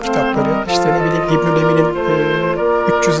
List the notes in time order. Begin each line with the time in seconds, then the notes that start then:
0.00 A3 C4 C5 F5
0.32 G3 A#4 D#5
0.64 F3 F4 A4 F5
0.98 D#5
1.27 A#3 A#4 D5
1.94 A3 C5
2.55 A#3 A#4 D5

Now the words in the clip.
kitapları, işte ne bileyim İbnül Emin'in e, 300